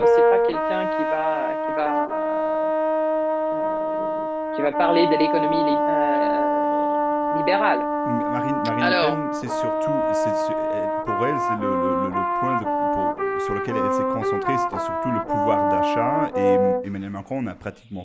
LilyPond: \new Staff \with { instrumentName = "trombone" } { \time 4/4 \tempo 4 = 114 ais4 dis'2~ dis'8 d'8 | dis'1~ | dis'4 d'2.~ | d'1~ |
d'2 dis'2~ | dis'4 f'4 c'4 f'4 | d'4 g'4 c'4 g'8 f'8 | e'4 d'2 b4 | }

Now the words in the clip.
c'est pas quelqu'un qui va, qui va qui va parler de l'économie libérale. Marine, Marine Le Pen, c'est surtout, pour elle, c'est le, le, le, point de, pour, sur lequel elle s'est concentrée, c'était surtout le pouvoir d'achat. Et Emmanuel Macron n'a pratiquement